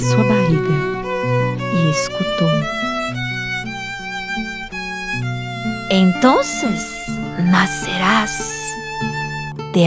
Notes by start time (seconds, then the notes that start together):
0.02 B4
0.51 F#4
1.03 B4
1.58 C#5
2.09 D5
2.61 E5
3.14 F#5
3.65 G5
4.72 G#5
5.22 F5
7.45 G5
8.48 A5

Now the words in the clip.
sua barriga e escutou. Entonces nacerás, te